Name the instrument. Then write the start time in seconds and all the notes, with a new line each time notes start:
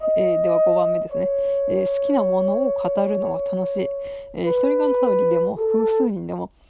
horn
0.00 D#5
1.10 C#5
4.43 B4
5.56 A4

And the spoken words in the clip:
えー、では5番目ですね。えー、好きなものを語るのは楽しい。えー、一人語りでも複数人でも